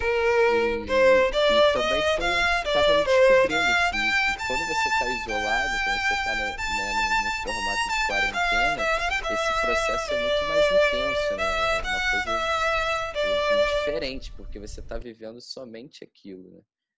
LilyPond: \new Staff \with { instrumentName = "violin" } { \time 4/4 \tempo 4 = 137 ais'2 c''4 d''4 | dis''4 f''4 d''4 c''4 | f''4 g''4 a''2 | g''2. a''4~ |
a''4 ais''4 a''8 g''8 f''4 | e''8 f''16 g''16 e''2 d''4~ | d''2 e''4 fis''4 | e''2 d''2 | }